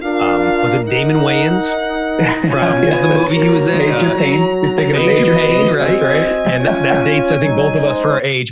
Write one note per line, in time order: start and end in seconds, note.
0.00 0.84 D4
0.00 0.82 F4
0.00 2.46 A#4
0.00 0.83 F5
0.84 2.48 D#4
0.84 2.50 D#4
0.84 2.50 F#5
2.46 2.89 C#4
2.46 3.31 F4
2.46 4.92 C#5
2.46 3.30 G#5
2.89 3.30 B3
3.30 3.69 A#3
3.30 6.58 F#4
3.30 4.93 A#5
3.69 4.10 G#3
4.15 4.93 F#3
4.92 5.76 B3
4.92 5.74 B4
4.92 5.76 D#5
5.77 6.60 C4
5.77 6.59 D#5
5.77 8.20 G#5
6.58 7.43 C#4
6.58 7.39 F4
6.58 7.82 C#5
7.39 7.84 F#3
7.39 8.20 D#4
7.83 8.20 G#3
7.83 8.20 C5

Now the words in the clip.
um, was it Damon Wayans from yeah, the movie he was in? Major uh, Payne. You're thinking Major, Major Payne, Payne, right? That's right. and that, that dates, I think, both of us for our age.